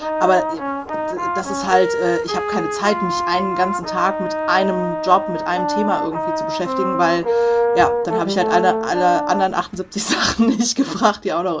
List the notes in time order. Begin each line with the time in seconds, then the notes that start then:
0.00 D#4
0.57 C#4
0.88 D#4
1.17 F4
1.44 C#4
1.69 A#4
2.27 G#4
2.84 F4
3.83 D#4
5.53 D4
6.14 D#4
6.64 C4
7.24 A#3
8.07 A3
8.22 G3
8.36 A3
8.92 D4